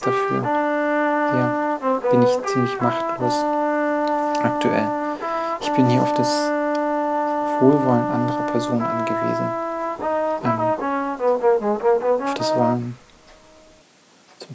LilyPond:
\new Staff \with { instrumentName = "trombone" } { \time 4/4 \tempo 4 = 150 g'4 d'2.~ | d'8 c'8 b4 g'4 e'4 | d'1~ | d'4 e'4 d'2~ |
d'1~ | d'2 e'2~ | e'4 dis'4 e'8 dis'8 cis'4 | b8 ais8 gis8 ais8 b8 cis'8 dis'4 | }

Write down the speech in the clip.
dafür. Hier bin ich ziemlich machtlos aktuell. Ich bin hier auf das Wohlwollen anderer Personen angewiesen. Ähm, auf das Wollen zum